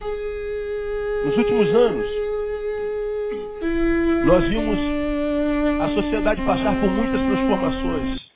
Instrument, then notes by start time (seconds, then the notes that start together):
viola
0.01 G#4
3.61 E4
4.55 D4
6.36 C4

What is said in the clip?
Nos últimos anos, nós vimos a sociedade passar por muitas transformações.